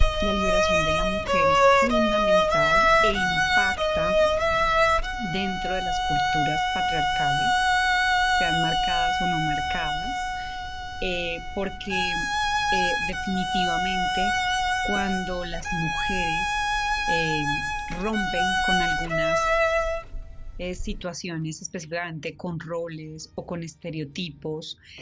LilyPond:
\new Staff \with { instrumentName = "violin" } { \time 4/4 \tempo 4 = 96 dis''2 cis''4 dis''4 | e''4 fis''4 dis''4 e''4 | fis''1~ | fis''1~ |
fis''2. gis''4~ | gis''4 fis''2.~ | fis''4 gis''2.~ | gis''4 fis''4. e''4. | }